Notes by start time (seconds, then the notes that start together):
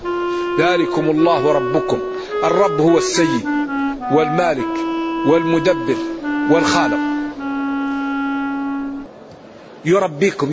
0.02 F4
1.13 F#4
2.27 G#4
2.84 F#4
3.11 E4
3.41 D4
3.66 C#4
3.98 B3
4.55 E4
6.20 D4
7.36 C#4